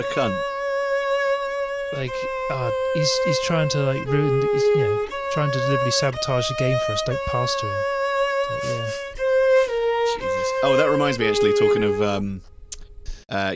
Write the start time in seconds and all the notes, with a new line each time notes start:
0.00 C#5
2.07 C5
4.05 G#4
5.10 C#5
6.13 D#5
7.10 C#5
9.18 C5
9.67 A#4
10.20 C5
11.18 G#4